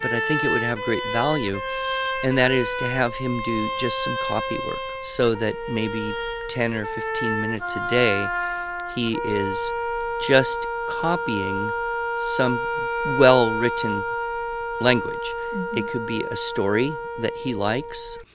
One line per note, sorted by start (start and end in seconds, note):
0.00 0.75 A4
0.75 1.51 B4
1.52 2.28 C5
2.29 3.04 B4
3.04 5.32 C5
5.32 6.81 A#4
6.81 7.57 A4
7.58 9.10 F4
9.12 18.23 A#4